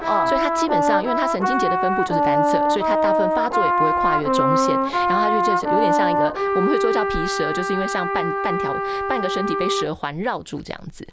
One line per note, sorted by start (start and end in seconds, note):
0.00 0.68 E4
0.68 1.03 D4
1.03 1.39 E4
1.41 2.09 F#4
2.09 2.79 D4
2.79 3.50 D#4
3.52 4.22 F4
4.23 4.92 C4
4.92 5.62 F4
5.63 6.34 D4
6.35 9.87 G4